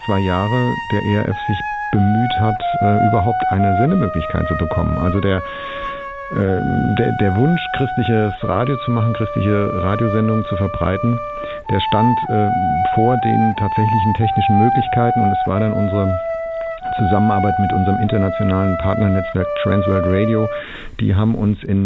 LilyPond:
\new Staff \with { instrumentName = "flute" } { \time 4/4 \tempo 4 = 93 ais''2 gis''4 fis''4 | f''4 fis''8 f''8 dis''2 | cis''2 fis''2~ | fis''4 d''2.~ |
d''2 a''4 fis''4~ | fis''8 g''8 a''4 g''4 fis''4 | e''2 fis''2 | e''2 d''2 | }